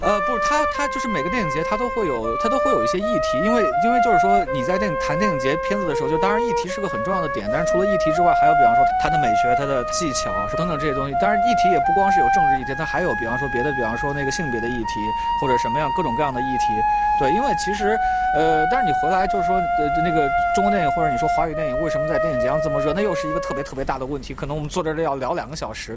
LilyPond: \new Staff \with { instrumentName = "flute" } { \time 4/4 \tempo 4 = 81 d''4 c''2 d''4 | dis''4 f''4 c''2 | ais'4 cis''4 dis''4 f''4 | fis''8 f''8 dis''2 f''4 |
g''4 gis''2. | ais''2 gis''2 | fis''2 f''2~ | f''4 dis''2 cis''4 | }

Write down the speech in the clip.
呃，不是，它它就是每个电影节它都会有，它都会有一些议题。因为，因为就是说，你在电影谈电影节片子的时候，就当然议题是个很重要的点，但是除了议题之外，还有比方说它的美学、它的技巧等等这些东西。当然，议题也不光是有政治议题，它还有比方说别的，比方说那个性别的议题或者什么样各种各样的议题。对，因为其实，呃，但是你回来就是说，呃，那个中国电影或者你说华语电影为什么在电影节上这么热，那又是一个特别特别大的问题。可能我们坐这儿要聊两个小时。